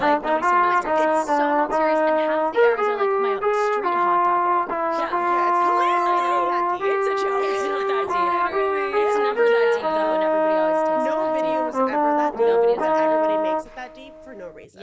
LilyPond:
\new Staff \with { instrumentName = "trombone" } { \time 4/4 \tempo 4 = 141 d'8 dis'8 f'4 dis'4 d'4 | dis'2 ais'8 gis'8 g'4 | gis'4 f'2 e'4 | f'1 |
g'2. f'4 | g'4 gis'4 ais'4 dis'4~ | dis'2.~ dis'8 c'8 | d'4 ais4 dis'2 | }